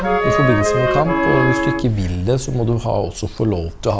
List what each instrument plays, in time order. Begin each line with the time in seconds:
0.00 bassoon F#3, clarinet G#4, oboe C#5, flute F5
0.20 bassoon G#3, flute D#5
0.45 clarinet D#4
0.62 clarinet G#4, oboe C5
0.82 clarinet F#4
1.03 bassoon C#3, clarinet E4, oboe G#4, flute C#5